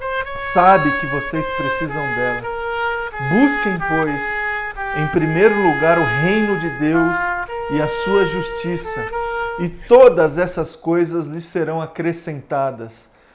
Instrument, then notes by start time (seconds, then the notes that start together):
oboe
0.00 C5
0.24 C#5
1.33 C5
1.88 G#4
2.42 A#4
3.12 G#4
3.79 G4
4.05 G#4
4.76 G4
5.18 G#4
6.91 F4
7.48 A#4
8.84 A4
9.11 A#4